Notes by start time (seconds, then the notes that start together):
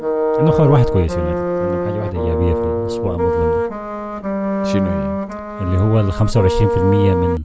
0.00 D#3
1.07 F3
2.13 A#2
3.17 A#3
3.68 G#3
4.22 G3
5.27 G#3
6.33 A#3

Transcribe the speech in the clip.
عندهم خبر واحد كويس يونايتد عندهم حاجة واحدة إيجابية في الأسبوع المظلم ده شنو هي؟ اللي هو ال 25% من